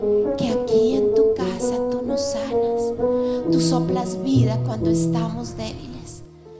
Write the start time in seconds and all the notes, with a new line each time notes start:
0.00 G#3
0.24 C#4
0.48 B3
0.67 A3
0.91 G#3
1.11 A3
1.39 F#3
1.60 B3
2.07 C#4
2.50 A#3
2.98 B3
3.44 E3
3.86 F#3
4.34 B2
4.80 E3